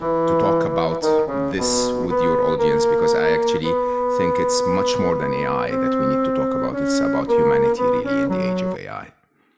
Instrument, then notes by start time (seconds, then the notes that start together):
bassoon
0.00 E3
1.01 D#3
1.26 C#3
1.57 B2
2.08 B3
2.57 A#3
3.62 B3
5.68 C4
6.71 C#4
7.27 A#3
7.76 B3
8.03 C#4
8.28 F#3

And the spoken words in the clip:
to talk about this with your audience because I actually think it's much more than AI that we need to talk about. It's about humanity, really, in the age of AI.